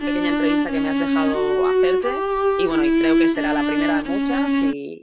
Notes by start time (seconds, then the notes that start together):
0.00 D4
0.67 C#4
1.34 F#4
2.02 G4
2.70 E4
3.35 D4
4.05 C#4